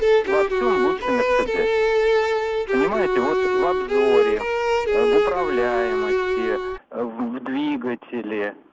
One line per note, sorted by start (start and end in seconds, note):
0.00 0.24 A4
0.26 0.50 G4
0.50 0.98 F#4
1.01 1.45 B4
1.45 2.66 A4
2.67 2.91 G4
2.94 3.88 F#4
3.88 4.36 G#4
4.39 4.86 A#4
4.86 5.34 G#4
5.34 6.78 F#4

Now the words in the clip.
во всем лучше Мерседес. Понимаете, вот в обзоре, э, в управляемости, э, в двигателе,